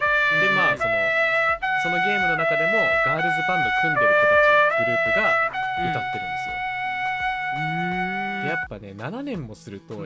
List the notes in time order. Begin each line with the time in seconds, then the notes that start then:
0.00 D5
0.79 E5
1.61 F#5
2.38 E5
3.18 F#5
3.95 D5
4.70 E5
5.53 F#5